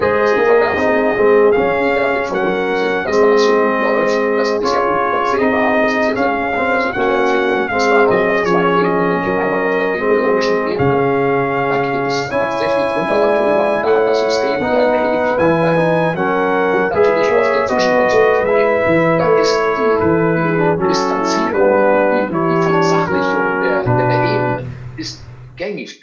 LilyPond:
<<
  \new Staff \with { instrumentName = "trumpet" } { \time 4/4 \tempo 4 = 78 dis''2 f''4 fis''4 | dis''2 cis''4 dis''4 | f''4 fis''4 f''8 dis''8 cis''8 dis''8~ | dis''2 f''2 |
gis''2 fis''2 | gis''4 fis''4 e''4 dis''4 | e''4 cis''4 b'4 a'4 | b'4 cis''4 ais'4 b'4 | }
  \new Staff \with { instrumentName = "horn" } { \time 4/4 c''8 ais'8 gis'2 ais'4 | gis'1~ | gis'4 fis'4 gis'2 | ais'4 gis'2. |
cis''4 d''4 cis''4 b'4~ | b'4 ais'4 b'8 cis''8 b'4~ | b'4. a'4 gis'8 fis'8 e'8 | d'4 g'4 fis'2 | }
  \new Staff \with { instrumentName = "trombone" } { \time 4/4 gis'4 dis'8 c'8 cis'2 | c'2 f'4 dis'4 | cis'8 c'8 cis'4 c'4 cis'4~ | cis'4 c'4 cis'2 |
e'2. dis'4 | e'8 dis'8 cis'4 gis'4 fis'4 | e'2~ e'8. d'16 cis'4 | b4 e'8 d'8 cis'4 d'4 | }
  \new Staff \with { instrumentName = "tuba" } { \time 4/4 gis8 ais8 c'8 gis8 cis'4 fis4 | gis2 cis'4 c'4 | cis'4 ais4 gis8 fis8 f4 | fis4 gis4 cis2 |
cis'4 gis4 a4 b4 | e4 fis4 gis8 ais8 b8 a8 | gis8 e8 a4 e4 fis4 | g4 e4 fis4 b,4 | }
>>